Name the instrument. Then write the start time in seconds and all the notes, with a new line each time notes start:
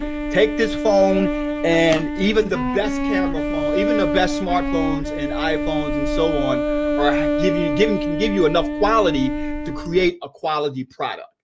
viola
0.00 D4
2.52 B3
2.81 C#4
3.35 D4
4.47 C#4
5.03 D4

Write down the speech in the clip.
Take this phone and even the best camera phone, even the best smartphones and iPhones and so on are you giving can give you enough quality to create a quality product.